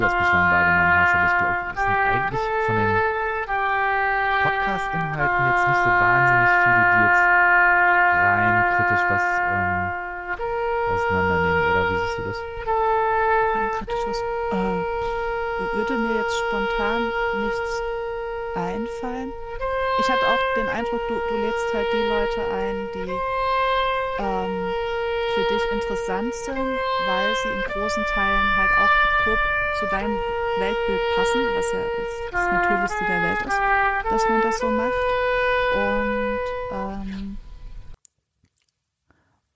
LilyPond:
\new Staff \with { instrumentName = "oboe" } { \time 4/4 \tempo 4 = 52 f'4. g'8 a'4 g'4~ | g'8 f'2.~ f'8~ | f'4 ais'2 a'4 | ais'1~ |
ais'4 c''4 ais'2 | c''4 ais'2 c''4 | d''2 ais'2 | f'8 gis'8 g'8 a'8 b'2 | }